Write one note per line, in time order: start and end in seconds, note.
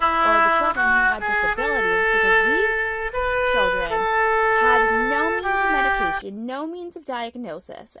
0.00 0.74 E4
0.75 1.14 F#4
1.20 1.56 G#4
1.56 3.12 A4
3.13 3.90 B4
3.90 5.42 A4
5.42 6.20 G4